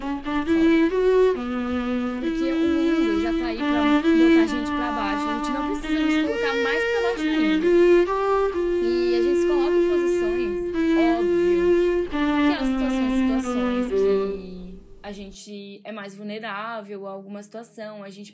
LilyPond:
\new Staff \with { instrumentName = "viola" } { \time 4/4 \tempo 4 = 134 cis'8 d'8 e'4 fis'4 b4~ | b4 e'2. | d'4 e'4 d'2~ | d'4 dis'4 ais'2 |
dis'4 f'4 g'4 f'4~ | f'1 | e'4 f'2 d'4 | c'2 b4 g4 | }